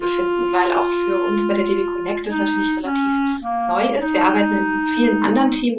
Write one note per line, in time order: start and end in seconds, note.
0.00 2.26 F4
2.28 2.82 D#4
2.82 3.39 C#4
3.40 3.97 A#3
3.97 5.66 D#4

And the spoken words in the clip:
befinden, weil auch für uns bei der DB Connect ist natürlich relativ neu ist. Wir arbeiten in vielen anderen Teams